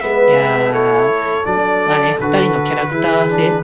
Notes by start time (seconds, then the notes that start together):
0.00 G#3 B3 B4 E5
0.71 A3 E4 A4 C#5
1.44 F#3 D4 D5
2.19 D3 F#4 B4
2.91 E3 E4 G#4
3.28 D4